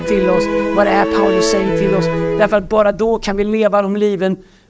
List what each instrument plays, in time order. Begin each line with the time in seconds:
0.00 viola E4, violin B4
0.06 cello G#3, violin B4
0.83 cello A3, violin A4 C#5
1.65 cello E3, violin B4
2.10 violin G#4